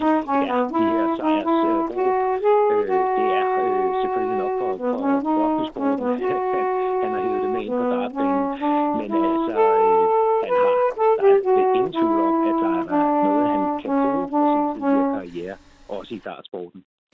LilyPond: \new Staff \with { instrumentName = "saxophone" } { \time 4/4 \tempo 4 = 126 dis'8 cis'8 b8 e'4 dis'8 e'4 | fis'4 gis'4 fis'2~ | fis'2 b8 cis'8 dis'4 | cis'8 b8 fis'2. |
b4 cis'4 d'4 e'4 | a'2 b'4 a'8 g'8 | fis'4 e'2 d'4~ | d'4 cis'4 d'4 cis'4 | }